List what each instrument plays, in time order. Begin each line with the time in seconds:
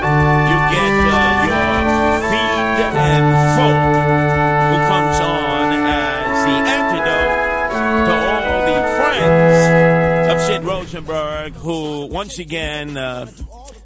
0.00 double bass D3, trombone F#4, oboe D5, trumpet A5
0.74 double bass G3, trombone G4, trumpet B5
1.11 trombone F#4, trumpet A5
1.46 double bass A3, trombone E4, trumpet G5
1.83 trombone D4
2.20 trombone E4, oboe C#5, trumpet A5
2.56 trumpet G5
2.91 double bass D3, trombone D4, oboe A4, trumpet F#5
5.51 double bass D4
6.23 double bass C#4, trombone E4, trumpet A5
6.96 double bass B3, oboe G#4, trumpet G#5
7.68 double bass A3, oboe C#5, trumpet F#5
8.43 double bass B3, trombone D#4, oboe B4
8.81 oboe A4
9.15 double bass E3, trombone B3, oboe G#4, trumpet E5